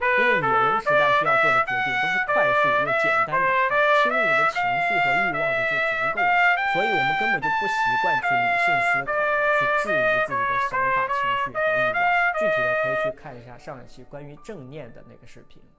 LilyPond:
\new Staff \with { instrumentName = "trumpet" } { \time 4/4 \tempo 4 = 146 b'4 a'4 d''4 e''4 | fis''4. d''4. e''4 | c''4 d''4 e''4 f''4~ | f''4 e''2 f''4 |
g''2 a''2 | f''2 d''2 | dis''4 cis''4 c''4 cis''4 | dis''4 f''4 dis''2 | }